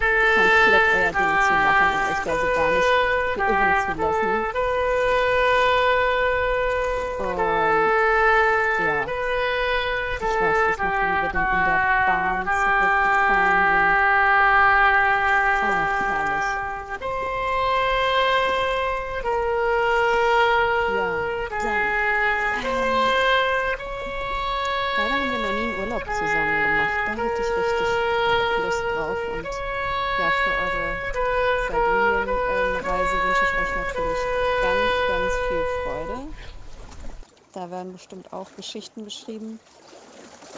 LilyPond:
\new Staff \with { instrumentName = "oboe" } { \time 4/4 \tempo 4 = 53 a'4 g'4 b'4 g'8 a'8 | b'2~ b'8 a'4. | b'4 a'8 g'8 fis'4 g'4~ | g'2. c''4~ |
c''4 ais'2 gis'4 | c''4 cis''2 gis'4 | ais'2 cis''4. b'8 | ais'8 b'8 cis''4 b'2 | }